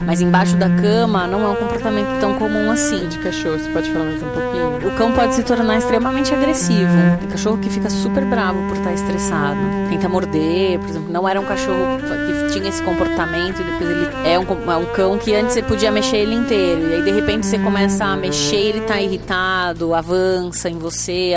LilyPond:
\new Staff \with { instrumentName = "cello" } { \time 4/4 \tempo 4 = 100 f2 ais4 c'4 | d'4 dis'2 b4 | c'4 b4 c'4 f4 | g1~ |
g2. c'4 | d'4 e'4 f'8 e'8 d'8 c'8 | ais4. b8 c'4 cis'4 | d'4 g4 d4 a4 | }